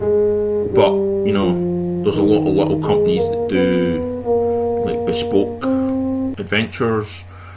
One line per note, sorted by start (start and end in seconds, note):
0.00 0.67 G#3
0.71 1.41 G3
1.41 2.11 F3
2.12 2.82 D#3
2.83 3.16 G#3
3.16 3.51 A#3
3.54 4.23 B3
4.23 5.61 A#3
5.61 6.32 C4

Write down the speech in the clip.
but you know, there's a lot of little companies that do like bespoke adventures